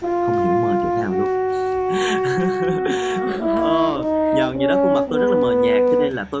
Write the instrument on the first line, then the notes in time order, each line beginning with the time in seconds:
horn
0.01 F4
1.09 F#4
3.40 E4
3.96 D#4
4.52 C#4
5.06 B3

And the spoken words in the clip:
không hiểu mờ chỗ nào luôn ờ, nhờ như đó khuôn mặt tôi rất là mờ nhạt cho nên là tôi